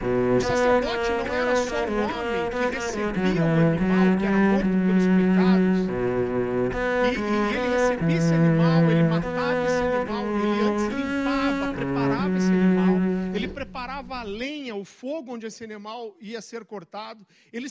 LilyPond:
\new Staff \with { instrumentName = "cello" } { \time 4/4 \tempo 4 = 143 b,4 b4 ais4 b4 | ais8 gis8 ais4 b8 ais8 gis8 fis8 | e4 fis4 g4 fis4~ | fis2 b,2 |
b4 gis4 b4 e4~ | e2 b2 | gis2 cis'2 | cis4 fis2. | }